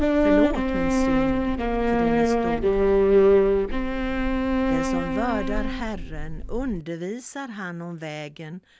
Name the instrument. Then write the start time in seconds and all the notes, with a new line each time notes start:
viola
0.00 D4
0.54 C4
1.58 A#3
2.62 G3
3.70 C4